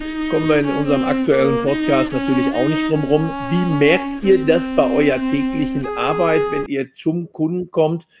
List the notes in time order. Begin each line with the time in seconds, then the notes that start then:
0.00 D#4
0.63 C#4
0.84 C4
1.30 A#3
1.67 D#4
2.11 C#4
2.53 D#4
2.93 C#4
4.23 C4
5.83 G#4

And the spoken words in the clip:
kommen wir in unserem aktuellen Podcast natürlich auch nicht drum rum. Wie merkt ihr das bei eurer täglichen Arbeit, wenn ihr zum Kunden kommt?